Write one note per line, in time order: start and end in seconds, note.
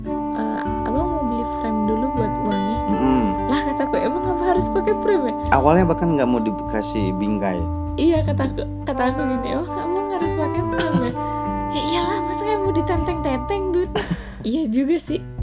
0.00 8.88 D4
8.88 9.62 C4
9.63 10.37 D4
10.37 11.10 E4
11.10 14.06 D4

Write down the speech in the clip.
eh, abang mau beli frame dulu buat uangnya. Mm-mm. lah kataku emang apa harus pakai frame ya? Awalnya bahkan nggak mau dikasih bingkai. Iya kataku kata aku gini oh abang harus pakai frame ya? Ya iyalah masa kayak mau ditenteng-tenteng duit? Iya juga sih